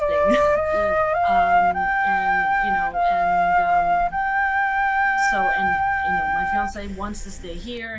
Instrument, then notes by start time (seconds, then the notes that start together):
flute
0.00 D5
0.56 D#5
1.14 F5
1.73 G5
2.93 F5
4.11 G5